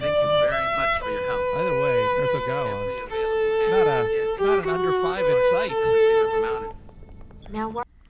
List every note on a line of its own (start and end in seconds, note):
0.00 0.51 D5
0.51 1.01 E5
1.01 3.08 B4
3.10 4.37 A4
4.37 4.63 G4
4.64 5.16 F#4
5.16 5.68 B4
5.68 6.71 A4